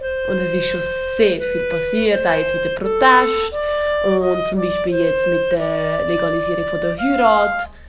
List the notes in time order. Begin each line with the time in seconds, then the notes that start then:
0.00 C5
1.38 B4
2.10 C5
2.82 A4
3.51 D5
4.20 D#5
4.55 D5
4.88 C5
5.58 D5
6.97 F5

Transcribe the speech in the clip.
Und es ist schon sehr viel passiert, auch jetzt mit dem Protest und zum Beispiel jetzt mit der Legalisierung von der Heirat